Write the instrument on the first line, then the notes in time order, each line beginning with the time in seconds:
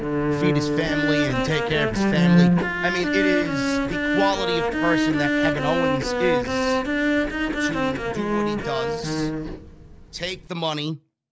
cello
0.00 D3
0.87 D4
1.31 C4
1.49 A#3
1.72 A3
1.95 G3
2.14 F3
2.62 F4
3.03 D4
3.46 C#4
3.91 D4
4.33 A#3
4.72 D#4
5.13 D4
5.58 C4
6.02 B3
6.46 C4
6.85 D4
7.30 D#4
7.53 D4
7.73 C4
7.97 A#3
8.15 G#3
8.61 A#3
9.03 D#3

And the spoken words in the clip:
feed his family and take care of his family. I mean, it is the quality of person that Kevin Owens is to do what he does, take the money,